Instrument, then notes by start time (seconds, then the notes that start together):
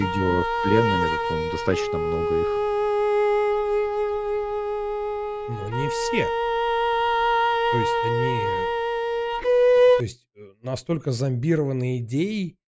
violin
0.00 A#4
1.71 G#4
5.70 A#4
9.43 B4